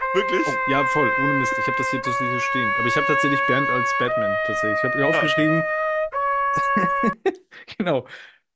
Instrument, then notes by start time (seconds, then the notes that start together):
trumpet
0.00 C5
2.03 C#5
4.07 D#5
6.12 C#5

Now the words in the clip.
Wirklich? Oh, ja, voll, ohne Mist. Ich habe das hier tatsächlich hier stehen. Aber ich habe tatsächlich Bernd als Batman tatsächlich. Ich habe hier aufgeschrieben, genau,